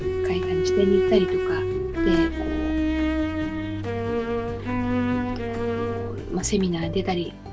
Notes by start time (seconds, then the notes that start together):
0.00 F#4
1.94 E4
2.31 D#4
3.84 A#3
4.65 B3
5.38 A#3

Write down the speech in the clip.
海外の支店に行ったりとかでこう、まあ、セミナー出たり